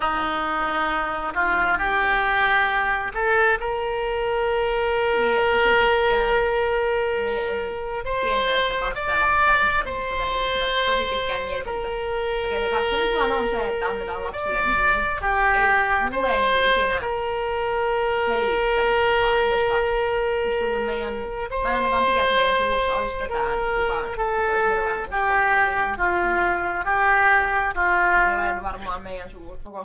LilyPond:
\new Staff \with { instrumentName = "oboe" } { \time 4/4 \tempo 4 = 67 dis'4. f'8 g'4. a'8 | ais'1~ | ais'4 c''4 d''4 c''4~ | c''4 ais'2. |
d''4 g'4 c''4 ais'4~ | ais'1 | c''2 ais'4 a'4 | g'4 f'4 g'4 f'4 | }